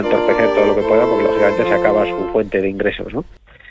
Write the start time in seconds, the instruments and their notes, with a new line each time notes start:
0.00 bassoon A#3, saxophone D4, violin F4 D5
0.39 violin G4
0.79 bassoon A3, saxophone E4, violin A4 C5
1.54 bassoon F3, saxophone F4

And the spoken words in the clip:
entorpecer todo lo que pueda porque lógicamente se acaba su fuente de ingresos. ¿no?